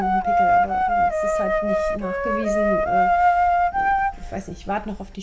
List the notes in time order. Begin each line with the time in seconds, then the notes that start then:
0.00 F#5
0.23 F5
0.67 F#5
0.88 F5
1.09 D#5
2.00 C#5
2.43 D#5
2.85 F5
3.71 G5